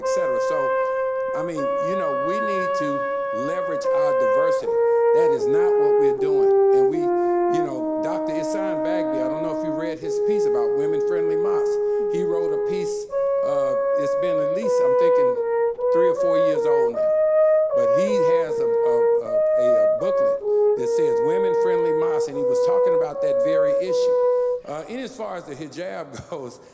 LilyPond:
\new Staff \with { instrumentName = "horn" } { \time 4/4 \tempo 4 = 78 c''2 cis''2~ | cis''4 c''4 ais'4 gis'4 | g'4 f'4 dis'2~ | dis'4 gis'2.~ |
gis'4 cis''2 b'4 | ais'8 b'8 cis''8 ais'8 dis''4 cis''8 b'8 | ais'4 dis''4 cis''8 gis'8 ais'4~ | ais'4 b'4 cis''4 b'4 | }